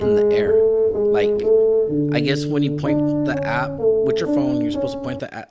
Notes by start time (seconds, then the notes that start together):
0.00 G#3
0.45 A3
0.93 G#3
1.42 A3
1.88 D3
2.84 D4
3.31 C#4
3.79 A3
4.25 D4
4.74 C#4